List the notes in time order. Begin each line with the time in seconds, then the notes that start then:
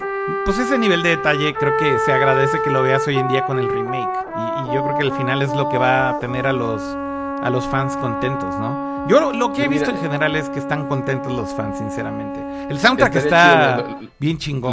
0.00 G4
1.54 A4
3.14 F#4
3.51 G4
3.87 F#4
4.26 E4
4.65 D4
5.06 C#4
5.45 D4
6.26 C#4